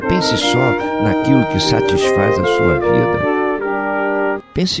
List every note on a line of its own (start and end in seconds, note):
0.00 0.38 C4
0.00 0.42 D#4
0.00 0.40 A4
0.00 0.21 C5
0.21 0.40 A#4
0.38 0.78 D4
0.38 0.82 F4
0.38 2.00 A#4
0.38 0.79 F5
0.79 1.20 D#4
0.79 1.62 D#4
0.79 1.99 G5
1.22 1.59 D#3
1.59 1.79 D#4
1.59 2.40 G4
1.81 2.01 D4
1.99 2.20 C4
1.99 2.80 C5
1.99 2.39 D#5
2.20 2.40 A#3
2.40 2.81 A3
2.40 3.20 F4
2.40 2.80 F5
2.80 3.19 A#3
2.80 3.20 A#4
2.80 3.60 D5
3.19 3.57 D4
3.19 3.60 F#4
3.19 3.60 A4
3.57 4.37 G3
3.57 4.40 G4
3.57 4.40 A#4
3.64 4.40 D4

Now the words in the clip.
pense só naquilo que satisfaz a sua vida. Pense